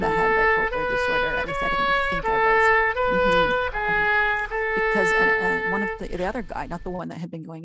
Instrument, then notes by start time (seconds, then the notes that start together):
oboe
0.00 A4
0.71 B4
1.47 C#5
2.23 A4
2.95 B4
3.73 G#4
4.50 A4